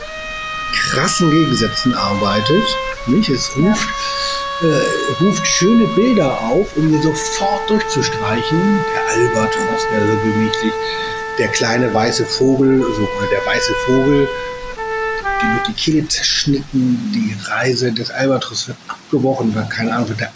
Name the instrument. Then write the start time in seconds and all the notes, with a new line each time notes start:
oboe
0.00 D#5
1.96 C5
2.96 C#5
6.91 A4
12.78 B4
14.76 A4
15.23 G4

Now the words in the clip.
krassen Gegensätzen arbeitet. Nicht? Es ruft, ja. Äh, ruft schöne Bilder auf, um sie sofort durchzustreichen. Der Albatros, der so gemütlich, der kleine weiße Vogel, so, oder der weiße Vogel, die wird die Kehle zerschnitten, die Reise des Albatros wird abgebrochen, keine Ahnung, wird er